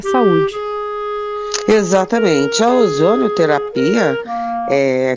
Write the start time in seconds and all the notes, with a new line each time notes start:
0.03 G4
0.50 G#4
2.12 A#4
2.67 G#4
3.73 A#4
4.25 A#3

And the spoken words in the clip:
Saúde. Exatamente. A ozonioterapia é,